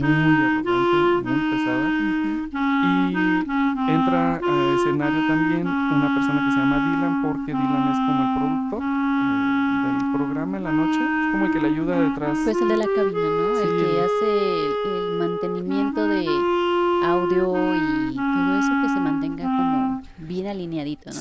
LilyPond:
\new Staff \with { instrumentName = "clarinet" } { \time 4/4 \tempo 4 = 96 dis'4 f'4 dis'2 | cis'4 dis'8 cis'8 c'4 f'4 | dis'4 cis'2. | c'2 cis'2~ |
cis'4 dis'2 cis'8 dis'8 | f'8 g'8 gis'2.~ | gis'4 cis'8 dis'8 f'2 | dis'4 cis'2 c'4 | }